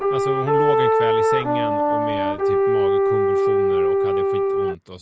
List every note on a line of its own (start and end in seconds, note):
0.00 0.46 G4
0.46 1.42 A4
1.43 2.38 D4
2.38 4.75 G4